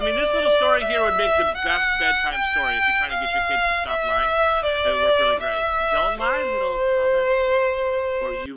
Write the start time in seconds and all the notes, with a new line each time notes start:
0.00 D5
0.80 E5
1.55 F#5
2.31 G5
3.09 F5
3.88 E5
4.62 D5
5.40 E5
6.19 C5